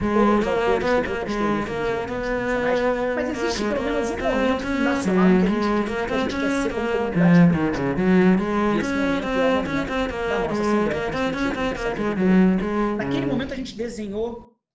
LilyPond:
\new Staff \with { instrumentName = "cello" } { \time 4/4 \tempo 4 = 143 gis4 ais4 b8 ais8 gis4 | ais4 b2. | ais8 gis8 ais4 c'4 cis'4 | fis4 gis4 ais8 c'8 cis'4 |
ais4 f4 dis8 cis8 fis4 | gis4 cis'4 c'4 cis'8 c'8 | ais4 gis4 ais8 c'8 cis'8 c'8 | ais8 gis8 fis4 gis4 cis4 | }